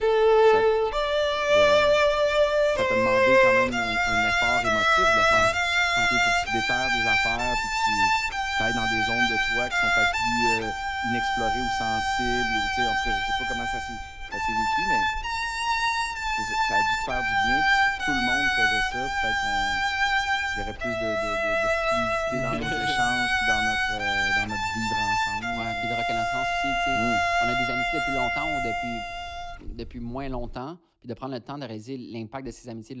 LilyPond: \new Staff \with { instrumentName = "violin" } { \time 4/4 \tempo 4 = 65 a'4 d''2 c''4 | f''4 e''4 f''4 g''4 | a''4 g''4. f''8 a''8 g''8~ | g''2.~ g''8 a''8~ |
a''8 ais''4 a''4 g''4 fis''8~ | fis''8 g''2 e''4.~ | e''8 fis''4. g''8 a''4 f''8~ | f''1 | }